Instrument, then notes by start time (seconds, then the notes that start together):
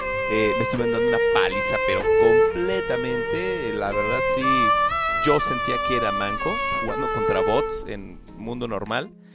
viola
0.00 C5
0.78 A#4
1.51 C5
2.03 A4
2.50 A#4
3.91 C5
4.41 D5
4.89 E5
5.38 D5
6.38 C#5
6.88 A4